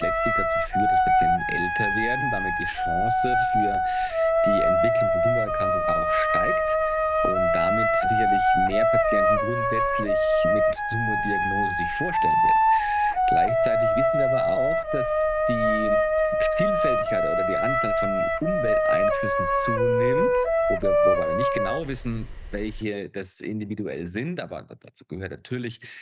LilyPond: \new Staff \with { instrumentName = "flute" } { \time 4/4 \tempo 4 = 88 e''4 fis''4 gis''2 | fis''2 e''2 | dis''2~ dis''8. e''4 fis''16~ | fis''8. e''8 dis''8 cis''4 dis''4 gis''16~ |
gis''4.~ gis''16 a''4 gis''8 fis''8 e''16~ | e''4.~ e''16 dis''2~ dis''16~ | dis''4 e''2 dis''4 | cis''4 b'4 e''8 d''8 cis''4 | }